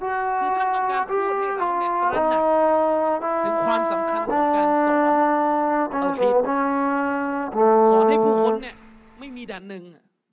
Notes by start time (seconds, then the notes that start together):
0.00 F#4
1.08 G4
1.59 F4
2.15 D#4
3.21 E4
4.29 D4
5.92 C#4
6.16 B3
6.44 C#4
7.52 A3